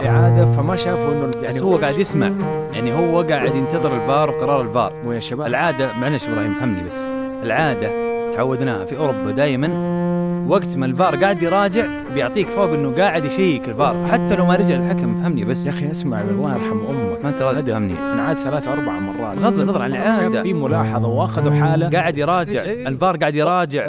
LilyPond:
\new Staff \with { instrumentName = "double bass" } { \time 4/4 \tempo 4 = 87 ais,4 ais4. gis8 g8 dis8 | ais4 dis2. | dis'4 d'4 c'4 ais4~ | ais4 c'4 f2 |
f'8 e'8 d'8 c'8 ais4 c'4 | f2.~ f8 g8 | a8 ais8 c'4 cis'4 d'4 | g4 a4 a,4 d4 | }